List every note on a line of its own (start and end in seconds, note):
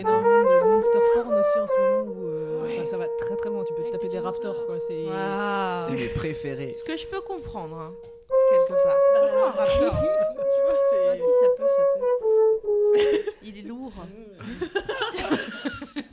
0.03 0.22 A4
0.22 0.43 A#4
0.43 0.61 C5
0.61 0.82 A4
0.82 1.24 A#4
1.28 1.67 D5
1.67 2.06 C5
2.06 8.27 A#4
8.30 8.69 C5
8.69 9.30 C#5
9.30 9.51 C5
9.53 9.92 C#5
9.92 10.33 D#5
10.35 11.18 C#5
11.18 11.58 B4
11.58 11.99 C#5
11.99 12.20 B4
12.21 12.62 A4
12.63 13.25 G#4